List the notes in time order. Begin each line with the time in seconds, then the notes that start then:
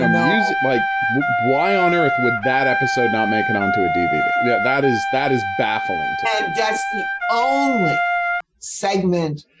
0.00 G5
1.20 F5
2.42 G5
3.60 F5
4.82 G5
7.20 F5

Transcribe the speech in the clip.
no, no, music. Like, w- why on earth would that episode not make it onto a DVD? Yeah, that is that is baffling to me. and that's the only segment.